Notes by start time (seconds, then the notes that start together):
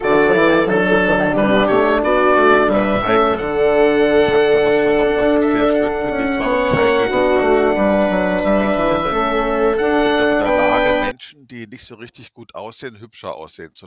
0.00 D3 F#4 A4 D5
0.32 E3 E4
0.66 F#3 D4 A4
1.32 G3 G4 B4
1.67 A3 C#5
2.03 B3 F#4 D5
2.36 A3
2.68 G3 B4 E5
3.04 A3 C#4 A4
3.37 D3 D4 F#5
5.03 D4
5.40 E5
5.73 F#5
6.09 C#4
6.39 B3 C#4 C#5
6.75 A#3
7.05 B3 D4 F#4
7.40 A3
7.75 G3 B4
8.09 F#3
8.43 G3 E5
8.76 E3
9.09 A3 C#4 A4
9.77 D4 F#5
10.44 B3 B4 G5